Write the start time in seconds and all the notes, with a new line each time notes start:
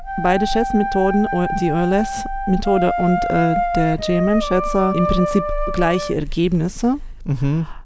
0.00 G5
2.64 F5
3.97 D#5
4.41 D5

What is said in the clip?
beide Schätzmethoden, die OLS-Methode und äh, der GMM-Schätzer, im Prinzip gleiche Ergebnisse. Mhm.